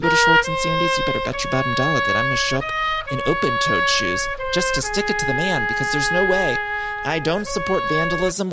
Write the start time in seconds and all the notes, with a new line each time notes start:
0.02 A#4
0.43 C5
1.32 C#5
2.60 D#5
3.06 C#5
4.38 C5
4.83 G#4
7.45 C#5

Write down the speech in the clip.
go to Schwartz and Sandy's, you better bet your bottom dollar that I'm going to show up in open toed shoes just to stick it to the man because there's no way. I don't support vandalism